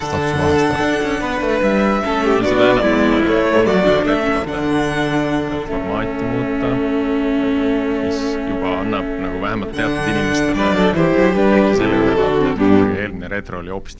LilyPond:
<<
  \new Staff \with { instrumentName = "violin" } { \time 4/4 \tempo 4 = 148 fis''1 | e''2 d''2 | cis''4 d''4 e''4 fis''4~ | fis''2 e''2~ |
e''1~ | e''1 | fis''2 d''4 c''4 | b'4 a'2 g'4 | }
  \new Staff \with { instrumentName = "violin" } { \time 4/4 a'2. b'4~ | b'4 a'8 g'8 fis'4 e'4~ | e'4 fis'4 a'2~ | a'1~ |
a'1~ | a'1~ | a'2 b'8 a'8 g'4~ | g'2 fis'4 d'4 | }
  \new Staff \with { instrumentName = "viola" } { \time 4/4 d'1~ | d'4 cis'4 d'4 b4 | a4. d'4 cis'8 d'4~ | d'2 cis'2~ |
cis'1~ | cis'1 | d'2. e'4 | d'4 e'4 d'8 c'8 b4 | }
  \new Staff \with { instrumentName = "cello" } { \time 4/4 d2 d'8 cis'8 b8 a8 | g4 a4 b4 gis4 | a4 fis8 d8 a4 d4~ | d2 a2~ |
a1~ | a1 | d2 g8 fis8 e8 fis8 | g4 c4 d4 g,4 | }
>>